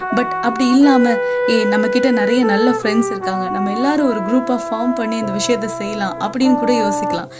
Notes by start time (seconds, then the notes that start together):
0.00 F#4
0.82 B4
2.41 A4
2.82 G4
3.21 F#4
3.97 E4
6.43 D4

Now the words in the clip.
பட் அப்படி இல்லாமல் ஏ நம்ம கிட்ட நிறைய நல்ல ஃப்ரெண்ட்ஸ் இருக்காங்க. நம்ம எல்லாரும் ஒரு குரூப்பாக ஃபார்ம் பண்ணி இந்த விஷயத்த செய்யலாம் அப்படின்னு கூட யோசிக்கலாம்.